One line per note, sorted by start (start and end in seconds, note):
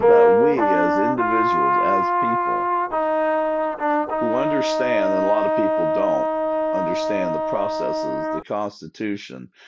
0.00 0.57 A#3
0.59 1.17 D4
1.17 2.90 F4
2.90 3.78 D#4
3.79 4.08 D4
4.10 8.43 D#4